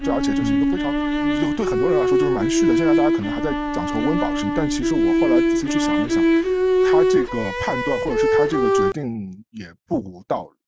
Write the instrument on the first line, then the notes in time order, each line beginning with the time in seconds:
viola
0.00 C#4
0.76 D4
1.60 F#4
2.39 E4
3.22 D4
4.81 E4
5.66 D4
6.09 E4
6.43 F#4
7.28 B4
8.09 A4
8.52 G4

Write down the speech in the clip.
这而且这是一个非常就对很多人来说就是蛮虚的。现在大家可能还在讲求温饱型，但其实我后来仔细去想了想，他这个判断或者是他这个决定也不无道理。